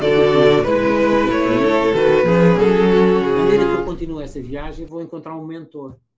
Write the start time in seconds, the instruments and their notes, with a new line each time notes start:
0.00 cello D3, viola F#4, violin A4 D5
0.63 cello G#3, viola E4, violin B4
1.28 cello A3, violin C#5
1.61 violin A4
1.94 cello D#3, viola F#4, violin B4
2.24 cello F3, viola C#4, violin G#4
2.56 cello F#3, violin A4
2.90 violin F#4
3.20 cello C#3, violin G#4
3.56 violin F4